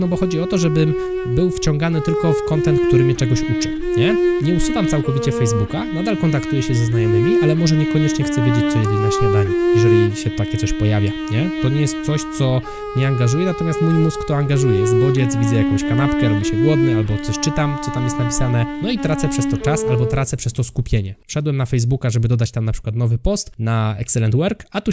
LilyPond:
\new Staff \with { instrumentName = "viola" } { \time 4/4 \tempo 4 = 95 fis'2. gis'4 | f'4 dis'4 f'4 dis'4 | ais4 dis'2 f'4 | dis'4 d'4 g'4 f'4 |
dis'1 | gis'2. fis'4 | cis'4 d'4 e'4 d'4~ | d'2 cis'4 a4 | }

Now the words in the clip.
No bo chodzi o to, żebym był wciągany tylko w content, który mnie czegoś uczy, nie? Nie usuwam całkowicie Facebooka, nadal kontaktuję się ze znajomymi, ale może niekoniecznie chcę wiedzieć, co jedli na śniadanie, jeżeli się takie coś pojawia, nie? To nie jest coś, co mnie angażuje, natomiast mój mózg to angażuje. Jest bodziec, widzę jakąś kanapkę, robi się głodny, albo coś czytam, co tam jest napisane, no i tracę przez to czas, albo tracę przez to skupienie. Wszedłem na Facebooka, żeby dodać tam na przykład nowy post na Excellent Work, a tu